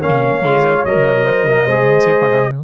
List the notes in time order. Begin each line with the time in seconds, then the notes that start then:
0.00 A#3 C#4 C#5 F5
0.42 G#3 F4
0.84 F#3 A#4 D#5
1.25 C5
1.45 A#4
1.65 G#3 G#4 C5